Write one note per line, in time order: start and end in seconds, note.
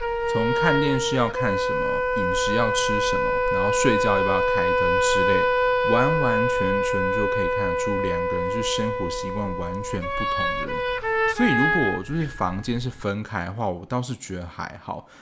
0.00 1.33 A#4
1.34 10.01 B4
10.01 10.67 C#5
10.67 11.00 B4
11.02 11.35 A4
11.35 12.02 G#4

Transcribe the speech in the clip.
从看电视要看什么，饮食要吃什么，然后睡觉要不要开灯之类，完完全全就可以看得出两个人是生活习惯完全不同的人。所以，如果就是房间是分开的话，我倒是觉得还好。